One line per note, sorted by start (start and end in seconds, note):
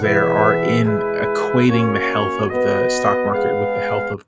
0.00 0.82 E3
0.00 0.82 B3
0.00 1.65 G#4
0.00 0.85 E5
0.82 1.64 G#3
0.82 1.67 E4
0.82 1.68 B4
1.67 2.51 A#3
1.67 2.49 C#4
1.67 3.33 F#4
1.67 2.49 C#5
2.49 4.14 B3
2.49 3.31 B3
2.49 3.31 D#5
3.31 4.13 G#3
3.31 4.14 G#4
3.31 4.14 F5